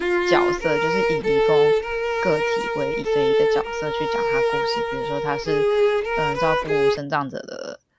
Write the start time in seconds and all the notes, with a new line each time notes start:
0.00 F4
0.60 A#4
1.23 A4
1.82 A#4
3.03 A4
3.63 A#4
5.44 G#4
6.04 A#4
6.35 B4
6.67 G#4